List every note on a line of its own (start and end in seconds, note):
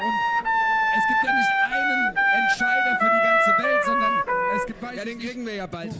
0.00 0.43 A#5
0.44 1.26 A5
1.26 1.68 G5
1.70 2.12 F#5
2.15 2.57 G5
2.58 2.99 F#5
2.99 3.62 E5
3.62 3.83 D5
3.83 4.26 C#5
4.27 4.69 B4